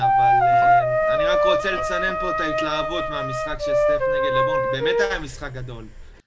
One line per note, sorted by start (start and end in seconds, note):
0.00 0.40 G5
0.40 0.80 F5
0.80 1.18 D#5
1.18 1.57 D5
1.57 3.57 D#5
3.59 3.99 D5
3.99 4.78 C5
4.78 5.18 A#4